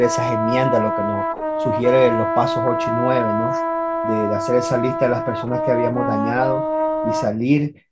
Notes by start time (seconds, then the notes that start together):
0.00 E4
1.37 D#4
1.83 E4
5.48 D#4
5.93 C#4
6.36 D#4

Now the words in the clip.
esas enmiendas, lo que nos sugiere los pasos 8 y 9, ¿no? De, de hacer esa lista de las personas que habíamos dañado y salir